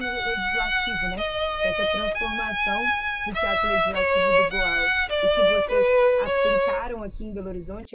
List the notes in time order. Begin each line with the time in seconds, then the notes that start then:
0.00 F#5
1.17 D#5
2.14 G#5
3.34 E5
3.95 C#5
4.50 F#5
5.09 D5
5.68 B4
6.25 C#5